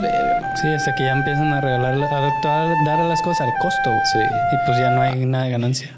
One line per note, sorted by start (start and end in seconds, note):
0.00 0.39 F5
0.41 1.98 G5
1.98 3.55 A5
3.55 4.31 G5
4.31 5.10 F5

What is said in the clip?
No. Sí, hasta que ya empiezan a regalar, a dar, las cosas al costo, güey. Sí. Y pues ya no hay nada de ganancia.